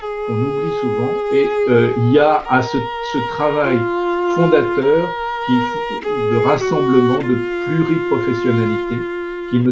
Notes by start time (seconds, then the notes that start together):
0.00 G#4
2.44 A#4
3.64 F4
4.81 A#4
6.03 G#4
6.60 F#4
7.22 F4